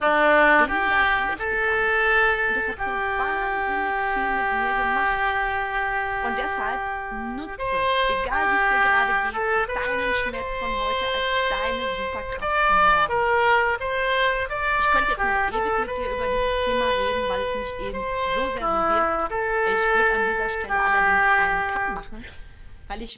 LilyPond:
\new Staff \with { instrumentName = "oboe" } { \time 4/4 \tempo 4 = 87 d'4 g'4 a'2 | g'1~ | g'2. c''4 | g'4. a'8 b'4 c''4~ |
c''2 d''4 ais'4 | c''4 d''4 g'8 a'8 b'4~ | b'2 c''4 e'4 | a'2 g'2 | }